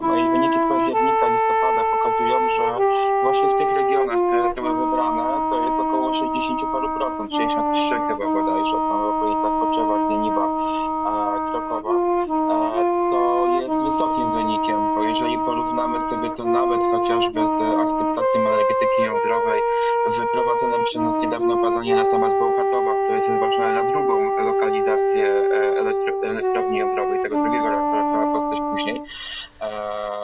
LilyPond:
\new Staff \with { instrumentName = "saxophone" } { \time 4/4 \tempo 4 = 66 e'4 a'2 g'4~ | g'8 f'8 dis'2. | d'4 dis'2.~ | dis'4 f'8 dis'8 f'4 dis'4~ |
dis'2 f'4 dis'4 | c''4 ais'2 dis'8 f'8 | g'1~ | g'4 fis'4 d'2 | }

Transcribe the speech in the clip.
No i wyniki z października, listopada pokazują, że właśnie w tych regionach, które zostały wybrane, to jest około 60 paru procent, 63 chyba bodajże, tam w okolicach Choczewa, Gnieniwa, e, Krokowa. E, co jest wysokim wynikiem, bo jeżeli porównamy sobie to nawet chociażby z akceptacją energetyki jądrowej wyprowadzonym przez nas niedawno badanie na temat Bełchatowa, które jest zważone na drugą lokalizację e, elektro elektrowni jądrowej, tego drugiego reaktora, która ma powstać później, e,